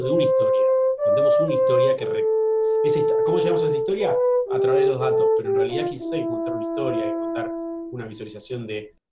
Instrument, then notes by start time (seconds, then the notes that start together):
horn
0.00 C5
0.98 D5
1.47 C5
1.98 A4
3.98 B4
4.46 G4
4.97 A4
5.43 G4
5.69 F4
5.99 E4